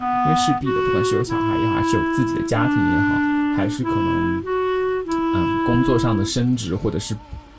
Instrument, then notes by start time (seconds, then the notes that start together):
clarinet
0.00 B3
0.62 F#4
1.26 E4
2.53 D4
3.81 E4
4.42 F#4
5.04 E4